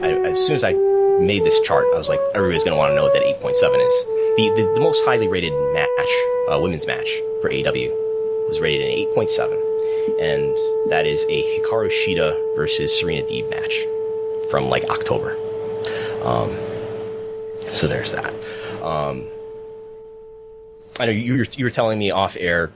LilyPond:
\new Staff \with { instrumentName = "horn" } { \time 4/4 \tempo 4 = 89 fis'4 g'4 a'8 b'8 cis''8 b'16 a'16 | cis''4 b'4 a'2 | b'2 a'2~ | a'1~ |
a'1~ | a'1~ | a'1~ | a'1 | }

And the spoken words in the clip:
I, as soon as I made this chart, I was like, everybody's going to want to know what that 8.7 is. The, the, the most highly rated match, uh, women's match for AW was rated an 8.7. And that is a Hikaru Shida versus Serena Deeb match from like October. Um, so there's that. Um, I know you were, you were telling me off air,